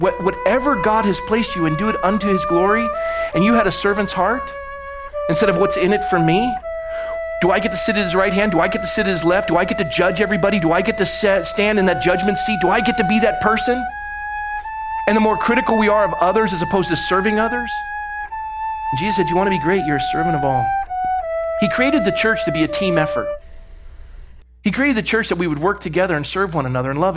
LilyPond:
\new Staff \with { instrumentName = "flute" } { \time 4/4 \tempo 4 = 82 b'2 cis''4 d''4 | e''8 d''8 cis''2 d''4 | fis''4 e''2.~ | e''1 |
fis''2. gis''4 | a''2. gis''4~ | gis''4 a''2 fis''4 | g''8 fis''8 e''2 d''4 | }